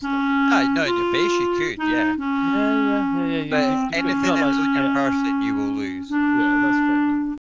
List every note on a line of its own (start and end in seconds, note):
0.02 0.84 C#4
0.84 1.71 F4
1.77 2.17 D#4
2.17 3.47 C#4
3.48 3.91 C4
3.94 6.08 C#4
6.08 7.38 D4